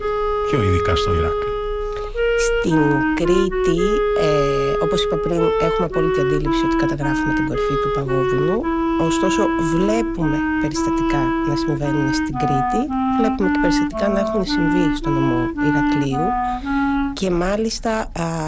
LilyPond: \new Staff \with { instrumentName = "clarinet" } { \time 4/4 \tempo 4 = 112 gis'1 | ais'4 dis'4 f'8 fis'8 gis'4~ | gis'2 a'4 fis'4 | e'4 dis'4 gis'4 fis'4 |
e'2. dis'4 | e'2 dis'4 b4 | c'4 d'4 a4 d'4 | e'4 d'4 b4 cis'4 | }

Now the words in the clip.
πιο ειδικά στο Ηράκλειο. Στην Κρήτη, ε, όπως είπα πριν, έχουμε απόλυτη αντίληψη ότι καταγράφουμε την κορυφή του παγόβουνου. Ωστόσο, βλέπουμε περιστατικά να συμβαίνουν στην Κρήτη, βλέπουμε και περιστατικά να έχουν συμβεί στο νομό Ηρακλείου και μάλιστα α,